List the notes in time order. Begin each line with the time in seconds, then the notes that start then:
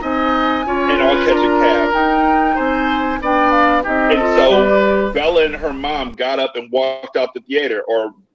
0.00 C4 D#4 D#5 G#5
0.65 C#4 F4 C#5
0.96 B4
1.29 D4 A#4 A#5
1.92 D#4 G5
2.55 C4 C5 G#5
3.20 B3 D4 D5 G5
3.51 F5
3.83 C4 D#4 G4 D#5
4.16 F4 A4
4.45 G3 G4 B4 D5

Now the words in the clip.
and I'll catch a cab? And so Bella and her mom got up and walked out the theater, or